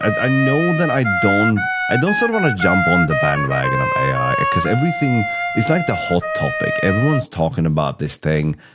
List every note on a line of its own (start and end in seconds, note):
0.00 1.03 D#5
1.03 1.55 F5
1.55 2.05 F#5
2.05 2.31 G#5
2.31 2.57 F#5
2.58 3.09 F5
3.09 3.34 D#5
3.34 3.47 C#5
3.49 3.62 D#5
3.62 4.13 C5
4.13 4.64 C#5
4.64 6.19 F5
6.21 7.24 D#5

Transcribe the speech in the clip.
I, I know that I don't. I don't sort of want to jump on the bandwagon of AI because everything is like the hot topic. Everyone's talking about this thing,